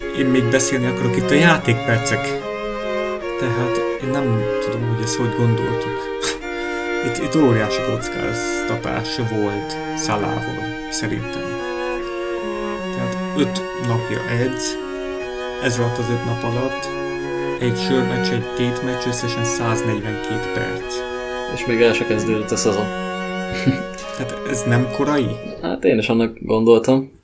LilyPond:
<<
  \new Staff \with { instrumentName = "violin" } { \time 4/4 \tempo 4 = 75 cis''4. dis''8 f''4 dis''4 | cis''4 c''4 ais'2 | f''4 dis''4 f''4 g''4~ | g''2 gis''4 ais''4~ |
ais''2. gis''4~ | gis''2 fis''4 gis''4~ | gis''4 fis''4 gis''2 | fis''2 dis''2 | }
  \new Staff \with { instrumentName = "violin" } { \time 4/4 gis'4 ais'8 c''8 cis''4 c''4 | ais'4 gis'4 g'2 | ais'4 c''4 ais'2~ | ais'2 cis''2~ |
cis''2 dis''2 | cis''4. b'8 ais'4 dis''4 | cis''8 b'8 ais'4 dis''4 cis''4~ | cis''1 | }
  \new Staff \with { instrumentName = "viola" } { \time 4/4 f'4 fis'4 gis'4. fis'8 | f'4 dis'2. | f'4 g'4 f'4 dis'4~ | dis'2 f'2 |
fis'1~ | fis'4 f'4 fis'2 | f'4 fis'2 f'4 | ais'2 gis'2 | }
  \new Staff \with { instrumentName = "cello" } { \time 4/4 cis'4 fis4 cis4 gis4 | ais4 c'8 cis'8 dis'2 | d'4 c'4 d'4 dis'4 | dis4 dis'4 cis'8 b8 ais8 gis8 |
fis4 fis'8 f'8 dis'8 cis'8 b4 | cis'4 cis4 fis4 b4 | cis'4 dis'8 cis'8 b4 cis'4 | fis2 gis2 | }
>>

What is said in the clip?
én még beszélni akarok, itt a játékpercek. Tehát én nem tudom, hogy ezt hogy gondoltuk. Itt, itt óriási kockáztatás volt Szalával, szerintem. Tehát öt napja edz, ez alatt az öt nap alatt egy sörmeccs, egy tétmeccs, összesen 142 perc. És még el se kezdődött a szezon. Tehát ez nem korai? Hát én is annak gondoltam,